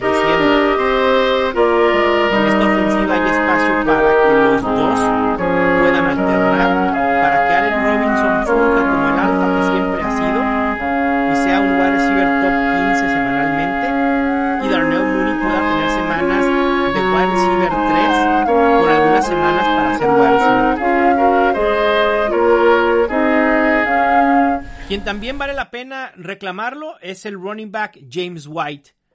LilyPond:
<<
  \new Staff \with { instrumentName = "flute" } { \time 4/4 \tempo 4 = 78 dis''2 d''4 dis''4 | c''4 ais'4 gis'4 cis''4 | dis''8 f''16 fis''16 f''4 dis''4 cis''4 | dis''2 f''2~ |
f''2~ f''8 fis''8 gis''4~ | gis''2 ais''4 gis''8 fis''8 | f''8 fis''8 gis''4 fis''4 f''4 | dis''4 cis''4 dis''4 f''4 | }
  \new Staff \with { instrumentName = "oboe" } { \time 4/4 ais'4 c''4 ais'2 | gis'4 g'4 dis'4 gis'4 | ais'4 gis'4. fis'8 f'4 | ais'4 gis'2.~ |
gis'1 | c''4 cis''2 c''4 | cis''4 c''4 ais'4 gis'8 ais'8 | c''4 ais'4 gis'2 | }
  \new Staff \with { instrumentName = "clarinet" } { \time 4/4 g'2 f'4 dis'4~ | dis'4. cis'8 c'4 cis'4~ | cis'2 c'4 cis'4~ | cis'4 c'4 cis'2~ |
cis'2. dis'4~ | dis'4 f'4 fis'8 f'8 dis'4 | cis'8 dis'8 f'8 dis'8 cis'8 dis'8 f'8 fis'8 | gis'4 f'4 dis'4 cis'4 | }
  \new Staff \with { instrumentName = "bassoon" } { \time 4/4 dis'8 d'8 c'4 ais8 gis8 g4 | gis4 dis4 gis,4 f4 | fis4 cis4 gis4 ais8 gis8 | fis4 gis4 cis2~ |
cis2 cis'4 c'4 | gis4 cis'4 fis4 gis4 | ais4 gis4 ais8 c'8 cis'4 | gis4 ais4 c'4 cis'4 | }
>>